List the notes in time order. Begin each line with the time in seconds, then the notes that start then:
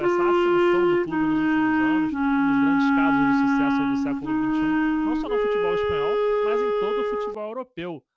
0.00 F4
1.08 D#4
2.11 C#4
4.22 D#4
5.25 G#4